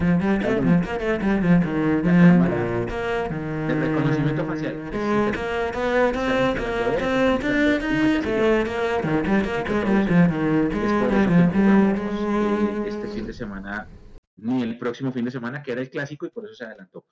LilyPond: \new Staff \with { instrumentName = "cello" } { \time 4/4 \tempo 4 = 146 f8 g8 a8 f8 ais8 a8 g8 f8 | dis4 f4 ais,4 ais4 | dis1 | gis4 ais4 b4 c'4 |
ais4 c'4 d'4 dis'4 | a4 ais4 dis8 g8 ais8 gis8 | g8 f8 dis4 gis4 g8 f8 | g4 gis2. | }